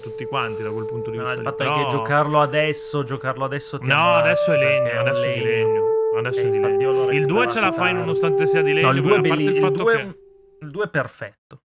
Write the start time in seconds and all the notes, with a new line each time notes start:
0.00 A4
4.03 D5
4.92 C#5
5.37 A4
6.26 G4
7.34 F4
7.61 E4
7.83 F#4
8.04 G4
8.94 F#4
9.37 G4